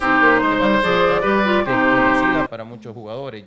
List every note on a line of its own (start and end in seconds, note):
0.00 0.20 C4
0.00 0.82 D#4
0.00 0.40 G4
0.00 0.83 C5
0.20 0.41 A#3
0.42 0.61 G#3
0.42 1.21 C5
0.61 0.81 G3
0.82 1.23 F3
0.82 1.22 G#4
0.82 1.65 D5
1.21 1.65 G3
1.21 1.43 G4
1.21 1.63 B4
1.44 1.65 F4
1.65 2.46 C3
1.65 2.46 D#4
1.65 2.46 G4
1.65 2.46 C5